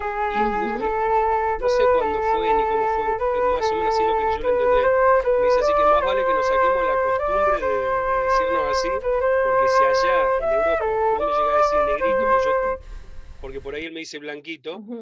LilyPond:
\new Staff \with { instrumentName = "flute" } { \time 4/4 \tempo 4 = 150 gis'2 a'2 | b'4 a'2. | b'4 a'2 b'4 | c''4 b'4 d''4 c''4~ |
c''2 d''4 c''4~ | c''2~ c''8 b'8 c''4~ | c''2 e''4 a'4 | d''2 c''2 | }